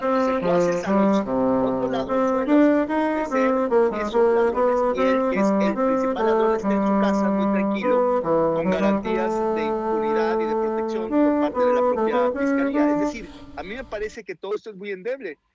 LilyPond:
\new Staff \with { instrumentName = "bassoon" } { \time 4/4 \tempo 4 = 146 c'4 f4 g4 c4~ | c4 c'4 d'4 dis'4 | c'4 ais8 gis8 ais4 b4 | c'4 g4 c'4 a4 |
g2. b4 | e4 fis8 g8 a2~ | a2. d'4 | b4 a8 b8 cis'4 d'4 | }